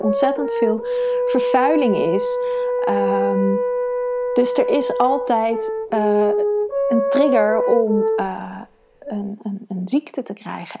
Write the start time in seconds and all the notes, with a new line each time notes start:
0.00 C#5
0.37 A#4
0.78 B4
5.49 A4
5.90 G#4
6.69 C#5
7.47 B4
7.86 A4